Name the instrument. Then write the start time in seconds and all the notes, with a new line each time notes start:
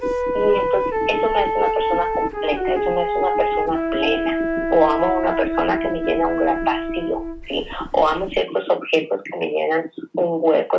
flute
0.00 B4
0.91 A4
2.32 G#4
2.55 F#4
2.75 G#4
3.70 E4